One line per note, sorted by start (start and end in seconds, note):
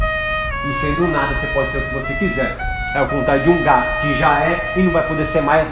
0.00 0.50 D#5
0.50 1.01 C#5
1.01 2.03 D#5
2.03 2.54 E5
2.58 3.08 F#5
3.08 5.62 D#5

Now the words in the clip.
E sendo nada, você pode ser o que você quiser. É o contrário de um gato que já é e não vai poder ser mais